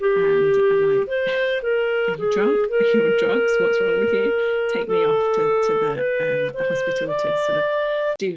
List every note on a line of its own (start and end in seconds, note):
0.00 1.07 G4
1.07 1.61 C5
1.62 2.16 A#4
2.18 2.69 G#4
2.69 4.86 A#4
4.86 5.96 A4
5.96 6.50 B4
6.53 7.07 C5
7.07 8.16 D5